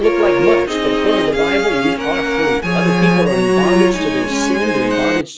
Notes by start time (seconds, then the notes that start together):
0.00 A#3 F4 A#4 C#5
0.66 C4 D#4 G#4 D#5
1.32 C#4 F5
1.97 A#3 A#4 F#5
2.62 F3 G#4 C#5 G#5
3.26 F#3 F#4 A#5
3.62 F4
3.93 G#3 D#4 G#5
4.26 C#4
4.59 D#4 C5
4.90 F#5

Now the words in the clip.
look like much, but according to the Bible, we are free. Other people are in bondage to their sin, they're in bondage